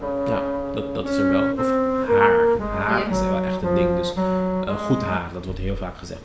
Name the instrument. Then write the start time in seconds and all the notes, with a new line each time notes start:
bassoon
0.00 C#3
1.03 C#4
1.56 C4
2.06 A#3
2.58 G#3
3.09 F#3
3.62 F3
4.15 F#3
4.66 G#3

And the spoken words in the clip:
ja dat, dat is er wel. Of haar. Haar Ja. is wel echt een ding. Dus eh, goed haar, dat wordt heel vaak gezegd.